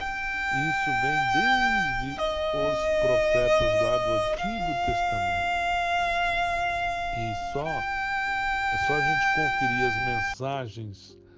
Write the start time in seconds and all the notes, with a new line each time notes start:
0.00 G5
2.18 D#5
4.37 F5
7.64 G5